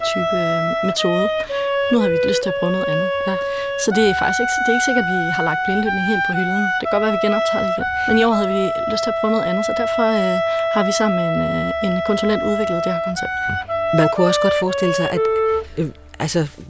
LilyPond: \new Staff \with { instrumentName = "clarinet" } { \time 4/4 \tempo 4 = 123 e''2 dis''4 cis''4 | b'4 cis''2. | fis''1 | g''4 fis''4 e''2 |
fis''4 e''2.~ | e''1~ | e''2. fis''4 | e''4 d''4 cis''4 a'4 | }